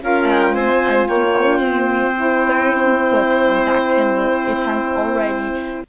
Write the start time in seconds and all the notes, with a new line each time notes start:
0.00 C#4 F4 A#4 F5
0.30 G5
0.54 C4 C5 G#5
1.07 A#3 C#5 G5
1.58 C4 C5
2.13 E4